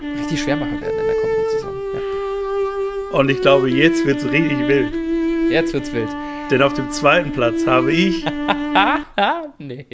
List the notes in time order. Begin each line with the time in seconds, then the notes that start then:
0.00 D4
0.81 A4
1.62 G4
3.26 F#4
3.69 E4
4.09 D4
4.91 E4
5.77 D4
7.40 E4
8.21 D4